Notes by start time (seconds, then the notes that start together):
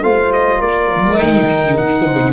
0.00 A3 F4 C5 F5
0.32 D#5
0.58 A#3 A#4 D5
1.16 D#3 D#4 G5
1.77 D#4 F#5
2.05 C5